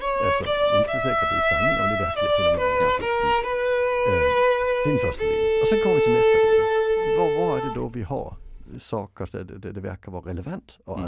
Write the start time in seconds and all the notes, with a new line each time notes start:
0.00 C#5
0.46 D5
0.87 E5
2.15 D5
2.56 B4
3.01 A#4
3.43 B4
5.18 A4